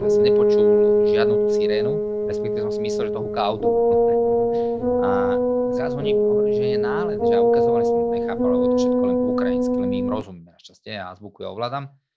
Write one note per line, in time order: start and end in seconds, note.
0.00 3.58 G#3
3.62 4.80 A#3
4.80 5.99 B3
5.99 7.18 G#3
7.18 8.37 A#3
8.37 10.17 B3